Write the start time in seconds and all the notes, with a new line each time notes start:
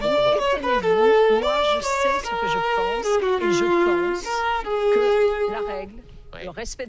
0.00 D5
0.38 C#5
0.62 B4
0.82 A4
1.42 D5
1.82 C#5
2.23 A#4
3.03 G#4
3.22 F#4
3.40 F4
4.24 A#4
4.64 G#4